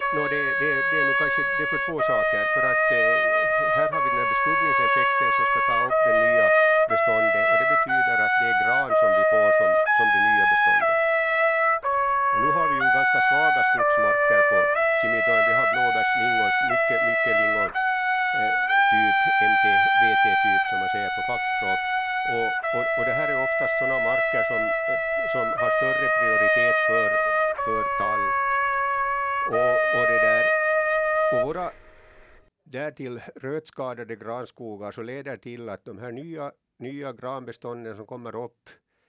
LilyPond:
\new Staff \with { instrumentName = "trumpet" } { \time 4/4 \tempo 4 = 61 cis''2 dis''2 | cis''2 dis''4 e''4 | fis''4 dis''4 gis''4 e''4 | cis''4 fis''4 d''4 e''4 |
fis''4 e''4 fis''4 g''4~ | g''4 fis''2 e''4~ | e''2 dis''2 | cis''2 dis''2 | }